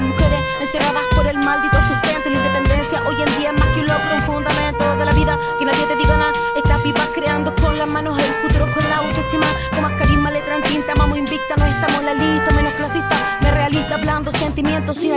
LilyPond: \new Staff \with { instrumentName = "oboe" } { \time 4/4 \tempo 4 = 140 c''2 b'4 g'4~ | g'4 c''4. ais'4. | c''4 g'4 c''4 ais'4~ | ais'1~ |
ais'2. a'4 | d''4 c''2 d''4 | c''4 b'4 c''4 g'4 | a'2 g'2 | }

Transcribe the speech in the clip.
mujeres encerradas por el maldito sustento la independencia. Hoy en día es más que un logro, un fundamento de la vida, que nadie te diga nada. Estas pipas creando con las manos el futuro con la autoestima, con más carisma, letra en tinta, vamos invicta, no estamos la lista, menos clasista, me realista, hablando sentimientos sin